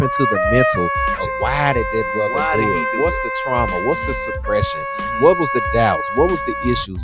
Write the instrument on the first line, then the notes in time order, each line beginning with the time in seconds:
trumpet
0.00 C#5
0.34 D#5
0.74 C#5
1.17 C5
4.44 C#5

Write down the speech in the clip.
into the mental of why did that brother Why do did it? he do What's it? the trauma? What's the Mhm. suppression? Mhm. What was the doubts? What was the issues?